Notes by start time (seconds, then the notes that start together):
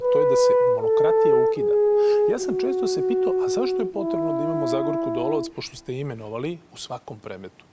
0.00 B4
0.79 A4
1.55 G#4
2.36 F#4
3.93 E4